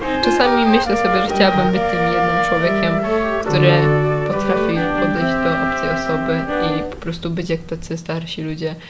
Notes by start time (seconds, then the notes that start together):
0.00 C4 D#4 C5 G#5
0.22 D4 F4
0.32 D#4
0.41 G4 A#4 G5
0.64 G#4 C5
0.85 A#3 A#4 D5 F5
1.06 G#3
1.29 G3 D#5 G5
1.54 D#3
1.72 A#3 D5 F5
2.59 G3 E5
3.02 A3 A4 C#5
3.22 G4
3.44 D3 F#4 A4 D5
4.30 G3 G4 B4
4.54 A3
4.74 B3 D4 G4
4.95 G3
5.17 C4 E5
6.46 B3 D4 D5